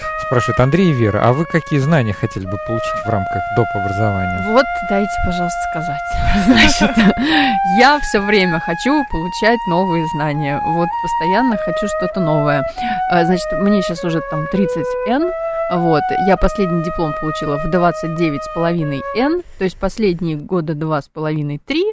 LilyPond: \new Staff \with { instrumentName = "flute" } { \time 4/4 \tempo 4 = 99 dis''4 cis''2. | dis''4 f''2.~ | f''1 | g''4 gis''2 ais''4~ |
ais''4 gis''4 ais''4 dis''4 | e''4 fis''4 dis''4 cis''4 | b'4 e''4 fis''4 dis''4~ | dis''2. cis''4 | }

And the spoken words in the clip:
Спрашивают, Андрей и Вера, а вы какие знания хотели бы получить в рамках доп. образования? Вот дайте, пожалуйста, сказать. Значит, я все время хочу получать новые знания. Вот постоянно хочу что-то новое. А, значит, мне сейчас уже там 30 N, вот, я последний диплом получила в 29,5 N, то есть последние года 2,5-3,